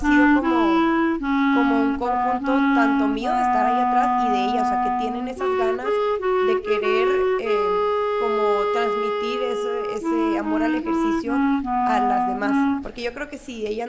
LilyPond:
\new Staff \with { instrumentName = "clarinet" } { \time 4/4 \tempo 4 = 150 d'4 e'2 cis'4~ | cis'4 b4 cis'2 | b1~ | b4. fis'4 gis'4 fis'8~ |
fis'8 gis'8 fis'4. gis'4.~ | gis'1~ | gis'4 e'4 dis'4 e'4 | cis'4 b2 cis'4 | }